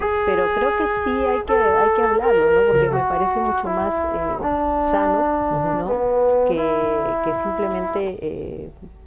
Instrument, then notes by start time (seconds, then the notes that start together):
trombone
0.00 G#4
1.47 A4
2.21 A#4
2.92 F#4
3.65 E4
4.42 D4
5.85 B3
6.56 E4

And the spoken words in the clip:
Pero creo que sí hay que, hay que hablarlo, ¿no? Porque me parece mucho más eh, sano, ¿no? Que, que simplemente eh,